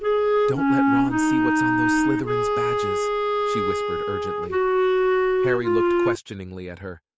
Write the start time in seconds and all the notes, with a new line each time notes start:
0.00 G#4
0.54 C#4
1.09 D#4
2.24 G#4
4.49 F#4
5.61 F4